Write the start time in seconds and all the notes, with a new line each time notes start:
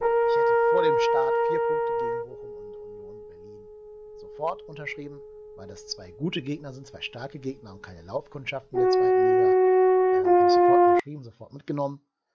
0.01 A#4
2.28 G#4
8.73 F#4
10.25 F4